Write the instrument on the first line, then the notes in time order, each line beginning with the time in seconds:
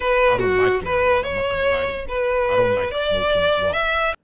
violin
0.00 B4
0.39 F#4
0.85 B4
1.23 C#5
2.08 B4
2.91 D5
3.73 E5